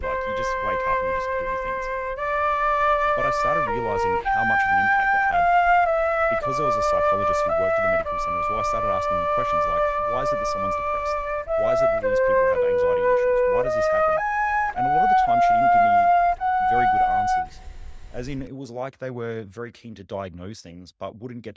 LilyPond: \new Staff \with { instrumentName = "flute" } { \time 4/4 \tempo 4 = 110 c''1 | d''2~ d''8. ais'4 g''16~ | g''4.~ g''16 f''4 e''4 d''16~ | d''4.~ d''16 e''4 d''4~ d''16~ |
d''1~ | d''4 e''4 c''4 b'4~ | b'4 dis''4 gis''4 fis''4 | f''2 fis''2 | }